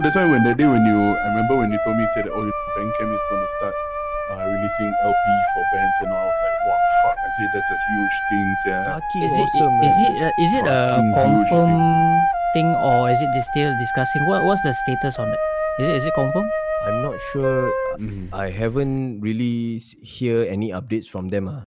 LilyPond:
\new Staff \with { instrumentName = "flute" } { \time 4/4 \tempo 4 = 107 g''4 f''2 e''4 | d''2.~ d''8. e''16~ | e''8. f''4 g''4 e''4 f''16~ | f''8. g''2.~ g''16 |
gis''4 g''4 gis''4 f''4~ | f''4 g''4 f''2 | g''2. dis''4~ | dis''2~ dis''8 cis''8 c''4 | }